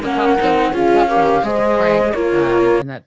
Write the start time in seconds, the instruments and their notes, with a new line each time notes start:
0.00 cello A#3, viola C#4, horn A#4, flute F#5
0.37 cello C4, viola D#4
0.71 cello C#4, viola F4, horn G#4, flute F5
1.07 viola G4, horn A#4
1.42 cello G#3, viola G#4, horn C5, flute D#5
2.12 cello A#3, viola F4, horn A#4, flute C#5